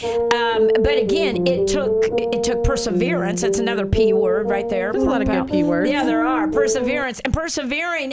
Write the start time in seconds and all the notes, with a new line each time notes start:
0.02 A#3
0.54 A3
1.06 G3
1.32 F3
1.55 G3
1.83 A3
2.10 A#3
2.88 F3
3.40 G3
3.93 A3
4.44 A#3
4.94 C4
5.49 D4
5.98 D#4
6.52 A3
6.76 B3